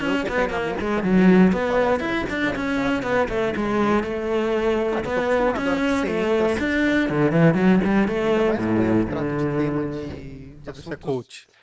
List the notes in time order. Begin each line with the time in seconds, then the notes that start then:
0.00 C#4
0.28 B3
0.49 A#3
0.80 G#3
1.03 F#3
1.52 B3
2.00 E4
2.29 D4
2.55 C#4
3.02 B3
3.28 A3
3.56 G#3
4.03 A3
5.04 B3
5.56 C#4
6.06 A3
6.59 D4
7.09 D3
7.31 E3
7.54 F#3
7.84 G3
8.07 A3
8.56 A2
9.08 D3